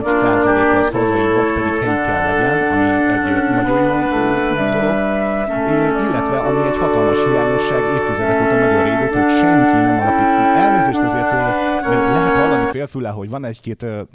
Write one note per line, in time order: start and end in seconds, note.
0.00 0.92 A#3
0.00 0.90 D4
0.00 0.45 F4
0.00 0.91 D5
0.45 0.91 G4
0.90 1.83 A3
0.90 1.80 E4
0.90 3.65 A4
0.90 1.84 C#5
1.83 2.73 D3
1.83 5.46 D4
1.83 4.55 F#5
2.73 3.18 D4
3.22 3.63 C#4
3.63 4.08 B3
3.63 5.47 B4
4.10 4.55 A3
4.55 5.48 G3
4.55 5.91 E5
5.46 6.38 A3
5.46 6.37 C#4
5.46 11.37 A4
5.93 8.19 D5
6.38 8.20 D3
6.38 8.19 F#4
8.19 9.09 A3
8.19 9.10 C#4
8.19 9.10 E5
9.09 10.00 D4
9.09 10.02 D4
9.09 10.00 F#5
10.00 10.92 C#4
10.00 10.92 E4
10.00 10.91 G5
10.91 11.81 D4
10.91 11.83 D4
10.91 12.73 F#5
11.37 11.82 B4
11.81 12.73 A#3
11.81 12.72 C#4
11.81 12.73 C#5